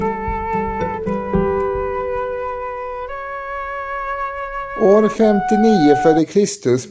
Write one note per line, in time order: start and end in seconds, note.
0.00 1.01 A4
1.05 3.08 B4
3.08 5.14 C#5
5.20 6.19 F#5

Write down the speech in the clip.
59 f.Kr.